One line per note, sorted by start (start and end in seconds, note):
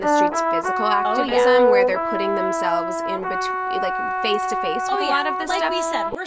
0.02 0.32 D4
0.32 0.64 E4
0.64 1.28 F#4
1.30 1.93 B3
1.93 3.22 E4
3.23 5.48 F#4
5.48 6.13 E4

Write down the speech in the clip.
the streets physical activism where they're putting themselves in between like face to face with a lot of this Oh, like stuff. we said, we're